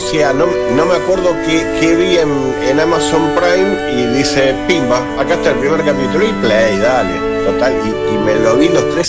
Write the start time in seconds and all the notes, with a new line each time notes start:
0.00 B3 F#4 B4 D5
1.12 C#4 E4 A4 E5
2.25 D4 F#5
3.94 C#4
4.49 B3
4.57 B4
5.06 A3
5.62 G3 E5
6.78 A3 C#4 A4
7.88 D3 F#4 D5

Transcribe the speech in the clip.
sea, no, no me acuerdo qué, qué vi en, en Amazon Prime y dice, pimba, acá está el primer capítulo y play, dale, total, y, y me lo vi los tres